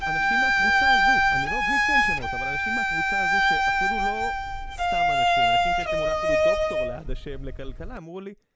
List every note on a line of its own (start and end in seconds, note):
0.00 1.46 G5
1.46 2.19 G#5
2.22 4.77 G5
4.77 5.86 F5
5.86 6.95 D#5